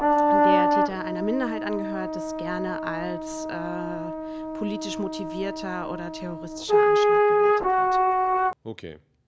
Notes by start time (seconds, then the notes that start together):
0.00 D4
0.90 D#4
6.68 G#4
7.63 F#4